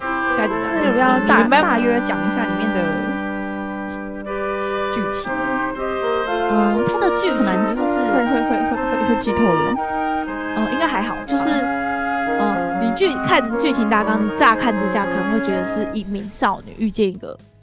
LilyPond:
<<
  \new Staff \with { instrumentName = "flute" } { \time 4/4 \tempo 4 = 120 c''2. b'4~ | b'1~ | b'8 d''2 c''4 dis''8~ | dis''8 f''4 d''4 dis''4 f''8~ |
f''8 g''4 a''4 ais''4 g''8~ | g''8 gis''2 f''4.~ | f''2 dis''4 cis''4~ | cis''4 c''4 cis''4 dis''4 | }
  \new Staff \with { instrumentName = "oboe" } { \time 4/4 g'4 a'2 g'4~ | g'1~ | g'8 b'2 g'4 c''8~ | c''4. ais'4. a'8 ais'8~ |
ais'4. c''4 d''4 ais'8~ | ais'8 c''2 gis'4.~ | gis'2 fis'4 f'4 | ais'4 gis'2. | }
  \new Staff \with { instrumentName = "clarinet" } { \time 4/4 e'2 d'2~ | d'1~ | d'8 g'2 dis'4 g'8~ | g'8 f'2 dis'4 f'8~ |
f'8 dis'2 f'4 dis'8~ | dis'2~ dis'8 cis'4.~ | cis'2 c'4 cis'4 | dis'2 cis'2 | }
  \new Staff \with { instrumentName = "bassoon" } { \time 4/4 c'8 b8 a8 g8 fis4 g4~ | g1~ | g2~ g8 c4 c'8 | ais8 a4 ais4 c'4 d'8~ |
d'8 dis'4 c'4 ais4 dis'8~ | dis'8 gis2 cis4.~ | cis8 dis8 f8 fis8 gis4 ais8 gis8 | g8 dis8 gis8 fis8 f8 cis8 gis,4 | }
>>